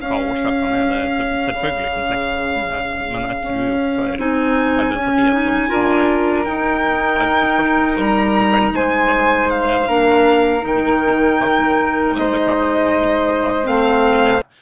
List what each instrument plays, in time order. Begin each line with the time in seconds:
0.00 bassoon C#4, clarinet C#4, flute G#4, violin F5
1.53 bassoon C#3
3.42 bassoon C#4
4.17 bassoon C4, clarinet D#4, violin G#5
4.93 bassoon C#4, clarinet C#4
5.32 clarinet D#4
5.68 bassoon D4, clarinet F4, flute A#4
6.44 clarinet D#4, bassoon D#4, violin G5
7.97 bassoon G3, violin A#5
8.71 bassoon G#3, flute C5, violin G#5
9.50 violin F5
9.87 bassoon A#3, clarinet D4, flute A#4
10.60 bassoon D#3, clarinet D#4
10.66 violin G5
12.15 bassoon G#3, flute C5, violin D#5
13.63 bassoon A3, clarinet C4, violin F5